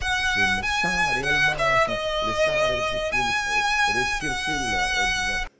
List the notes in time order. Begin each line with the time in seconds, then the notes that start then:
0.01 F#5
0.62 G#5
1.22 F#5
1.58 E5
1.88 D#5
3.12 G#5
4.20 F#5